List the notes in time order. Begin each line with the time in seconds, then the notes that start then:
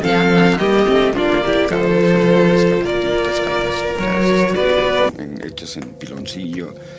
0.00 F3 C4 A4 F5
0.57 G3 A#3 G4 D#5
0.85 A3 C4
1.13 A#3 D4 F4 D5
1.44 E4 G4
1.69 F3 F4 A4 C5
2.81 A#3 A#4 D5
3.98 F#3 F#4 C#5
4.54 B3 B4 D5